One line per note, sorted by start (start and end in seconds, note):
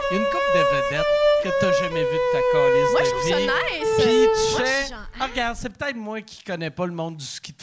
0.00 0.94 C#5
0.95 1.42 D5
1.44 1.90 C#5
1.90 3.77 B4
3.77 4.71 A4